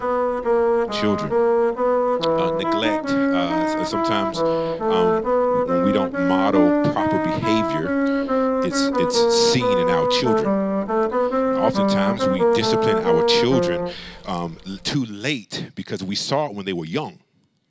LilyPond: \new Staff \with { instrumentName = "bassoon" } { \time 4/4 \tempo 4 = 138 b4 ais4 gis4 ais4 | b4 e4 e'8 dis'8 cis'4 | dis'4 e'4 e4 a4 | b4 c'4 cis'4 d'4 |
dis'4 e'4 cis'4 c'4 | cis'8 b8 ais4 b4. a8 | g4 a8 b8 c'4 g4 | c'8 ais8 a4 ais4 f4 | }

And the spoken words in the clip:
children. Uh, neglect. Uh, sometimes um, when we don't model proper behavior, it's it's seen in our children. And oftentimes we discipline our children um, too late because we saw it when they were young